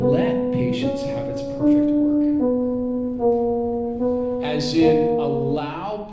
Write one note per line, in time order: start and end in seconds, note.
0.00 0.80 B3
0.81 1.59 C#4
1.59 2.39 D4
2.39 3.19 B3
3.19 3.99 A#3
3.99 4.79 B3
4.81 5.58 A#3